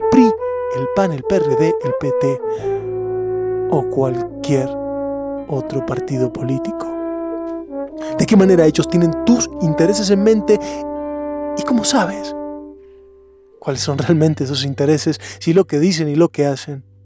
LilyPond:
\new Staff \with { instrumentName = "horn" } { \time 4/4 \tempo 4 = 150 a'4 b'2 a'4~ | a'8 b'16 c''16 b'4 a'8 g'8 fis'4~ | fis'2 f'8. cis'4~ cis'16~ | cis'4.~ cis'16 dis'8 e'8 fis'8 dis'8 e'16~ |
e'2.~ e'16 cis'8 dis'16~ | dis'8. b4 e'2 d'16~ | d'4~ d'16 cis'8 d'2~ d'16~ | d'1 | }